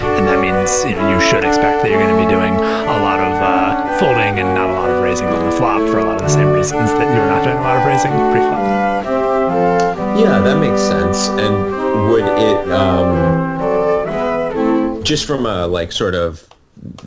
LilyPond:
<<
  \new Staff \with { instrumentName = "flute" } { \time 4/4 \tempo 4 = 128 d''2 e''4 fis''4 | e''2~ e''16 fis''4.~ fis''16~ | fis''16 g''4 fis''8 e''8 d''4.~ d''16~ | d''16 cis''4 d''4 fis''4.~ fis''16~ |
fis''16 g''4 fis''4 f''4 e''8.~ | e''16 f''4 d''2~ d''8.~ | d''4 c''4 d''4 e''8 d''8 | c''4 d''4 e''4 a'4 | }
  \new Staff \with { instrumentName = "viola" } { \time 4/4 a'4 b'4 a'2~ | a'1~ | a'16 b'4 fis'2 e'8.~ | e'4~ e'16 fis'4 a'4.~ a'16~ |
a'16 b'4 fis'4 b'4 g'8.~ | g'16 a'4 g'2~ g'8.~ | g'1~ | g'4 a'4 b'4 e'4 | }
  \new Staff \with { instrumentName = "saxophone" } { \time 4/4 fis'2 e'4 d'4 | cis'2 d'2~ | d'4~ d'16 cis'4 b4.~ b16~ | b16 a2 d'4.~ d'16~ |
d'2.~ d'16 c'8.~ | c'4~ c'16 b2~ b8.~ | b4 dis'4 d'4 c'4~ | c'2 b4 c'4 | }
  \new Staff \with { instrumentName = "double bass" } { \time 4/4 d'8 cis'8 b4 cis'4 d'4 | a2 d'4~ d'16 cis'8.~ | cis'16 b4 ais4 b4 gis8.~ | gis16 a4 d4 d'4 cis'8.~ |
cis'16 b4 a4 g4 c'8.~ | c'16 f4 g2~ g8.~ | g4 c'4 b4 c'4 | e4 fis4 gis4 a4 | }
>>